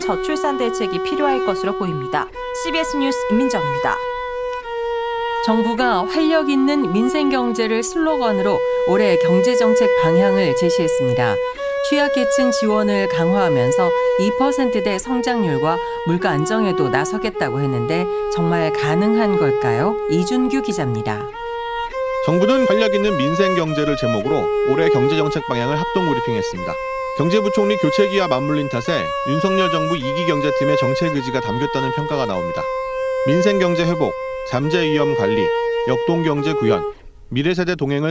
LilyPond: \new Staff \with { instrumentName = "violin" } { \time 4/4 \tempo 4 = 52 fis'2 b'2 | ais'4 fis'2 b'4~ | b'2 cis''4 b'4~ | b'4 ais'4 fis'4 gis'4~ |
gis'2~ gis'8 ais'8 c''4 | cis''8 dis''8 gis'4 ais'4 c''4~ | c''4 cis''4 c''4 ais'4 | c''2 ais'4. gis'8 | }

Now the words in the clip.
저출산 대책이 필요할 것으로 보입니다. CBS 뉴스 임민정입니다. 정부가 활력 있는 민생 경제를 슬로건으로 올해 경제 정책 방향을 제시했습니다. 취약계층 지원을 강화하면서 2%대 성장률과 물가 안정에도 나서겠다고 했는데 정말 가능한 걸까요? 이준규 기자입니다. 정부는 활력 있는 민생 경제를 제목으로 올해 경제 정책 방향을 합동 브리핑했습니다. 경제부총리 교체기와 맞물린 탓에 윤석열 정부 2기 경제팀의 정책 의지가 담겼다는 평가가 나옵니다. 민생 경제 회복, 잠재 위험 관리, 역동 경제 구현, 미래 세대 동행을